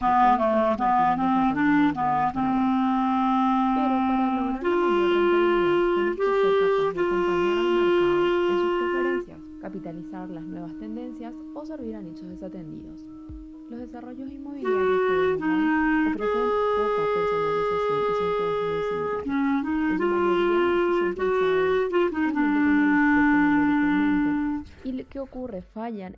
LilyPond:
\new Staff \with { instrumentName = "clarinet" } { \time 4/4 \tempo 4 = 78 b8 a8 b8 c'8 d'8 b8 c'4~ | c'2 f'2 | g'4 f'2. | dis'1~ |
dis'2. fis'4 | dis'4 gis'2.~ | gis'4 cis'8 dis'8 f'4. fis'8~ | fis'8 f'16 dis'16 d'2. | }